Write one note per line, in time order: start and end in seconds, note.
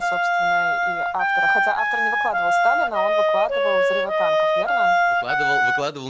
0.00 1.15 F5
1.18 1.75 G5
1.75 2.32 G#5
2.32 2.90 F5
2.92 3.49 D#5
3.49 4.07 C#5
4.07 4.65 D#5
4.65 5.23 F5
5.27 5.81 F#5